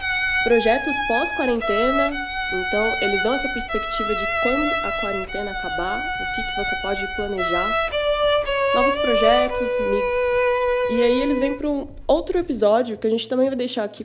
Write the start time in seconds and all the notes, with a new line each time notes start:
0.00 F#5
0.50 G#5
1.61 E5
2.11 F#5
3.68 E5
5.28 F#5
7.37 E5
7.91 D5
8.45 C#5
8.95 D5
9.49 B4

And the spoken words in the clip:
projetos pós-quarentena. Então, eles dão essa perspectiva de quando a quarentena acabar, o que, que você pode planejar, novos projetos. Mig... E aí, eles vêm para um outro episódio que a gente também vai deixar aqui